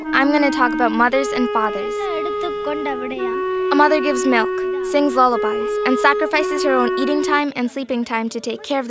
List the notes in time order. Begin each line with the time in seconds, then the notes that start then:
0.00 D#4
1.10 G#4
3.15 F#4
5.31 G#4
6.33 F#4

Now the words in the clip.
I'm going to talk about mothers and fathers. எடுத்துக்கொண்ட விடயம் A mother gives milk, sings lullabies, and sacrifices her own eating time and sleeping time to take care of